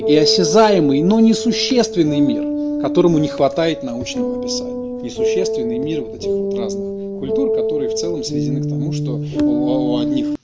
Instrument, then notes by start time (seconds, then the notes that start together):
tuba
0.00 A3
2.06 D4
3.10 C#4
4.14 B3
5.15 A3
6.22 G3
7.26 A3
8.27 D3
9.34 D4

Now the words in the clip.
и осязаемый, но несущественный мир, которому не хватает научного описания. Несущественный мир вот этих вот разных культур, которые в целом сведены к тому, что у, одних